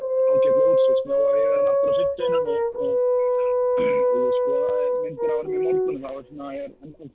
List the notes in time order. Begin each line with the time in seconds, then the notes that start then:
0.00 C5
1.06 C#5
2.18 B4
2.45 A#4
2.74 B4
5.17 A#4
5.44 F#4